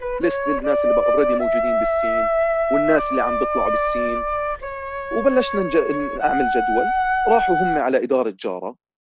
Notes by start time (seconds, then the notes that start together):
0.00 B4
0.20 C#5
0.62 D5
1.39 E5
2.97 D5
4.61 C#5
6.18 F#5